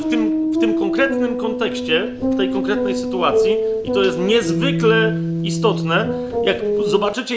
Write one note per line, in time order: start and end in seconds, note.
0.00 0.54 D#4
0.54 1.08 E4
1.08 2.18 B3
2.20 2.73 C4
2.73 3.28 B3
3.29 3.84 A3
3.86 4.41 B3
4.41 6.03 E3
6.03 6.31 B3
6.32 6.59 A#3
6.59 7.13 G#3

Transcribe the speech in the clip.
w tym, w tym konkretnym kontekście, w tej konkretnej sytuacji, i to jest niezwykle istotne, jak zobaczycie,